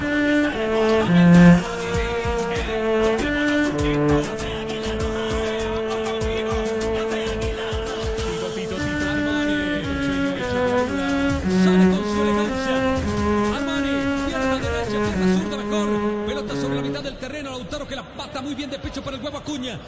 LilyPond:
\new Staff \with { instrumentName = "cello" } { \time 4/4 \tempo 4 = 113 d'4 a4 f4 ais4~ | ais4 a4 d'4 d4 | a1~ | a1~ |
a8 d'2 cis'4 b8~ | b8 cis'4 fis4 gis4 c'8~ | c'8 gis4 cis'4. c'8 ais8 | gis8 fis8 gis2 cis4 | }